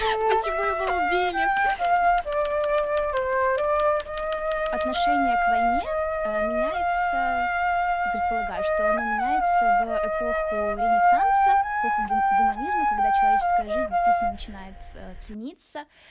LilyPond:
\new Staff \with { instrumentName = "flute" } { \time 4/4 \tempo 4 = 134 a'4 e''4 f''4 g''4 | f''4 d''2 c''4 | d''4 dis''2 f''4~ | f''4 dis''2 f''4~ |
f''2. dis''4 | gis''8 fis''8 f''4 dis''2 | f''4 g''4 gis''4 g''4 | gis''4 g''4 f''8 dis''8 f''4 | }